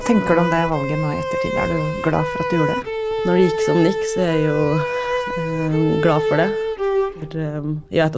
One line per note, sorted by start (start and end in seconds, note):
0.00 0.71 B4
0.72 2.12 C5
2.12 2.83 B4
2.84 4.27 A4
4.27 5.70 B4
5.71 6.77 A4
6.77 7.12 G4